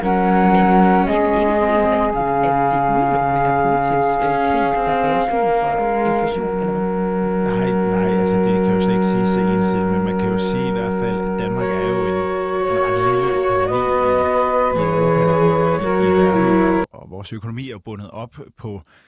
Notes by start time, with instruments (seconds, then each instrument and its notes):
0.00 cello F#3, viola C#4, saxophone A#4, flute F#5
1.05 cello G#3, saxophone G#4, flute D#5
1.59 viola C4
2.11 cello C#3, viola C#4, flute F5
4.21 cello C#4
4.75 cello C4
5.28 cello A#3, saxophone A#4
5.77 cello G#3
6.33 cello F#3, flute F#5
11.58 viola F#4, flute C#5
12.62 cello A#3, saxophone C#5
13.66 cello B3, saxophone B4, flute D#5
14.74 cello E3, viola G#4, flute C#5
15.79 cello F#3, viola F#4, saxophone A#4
16.33 viola E4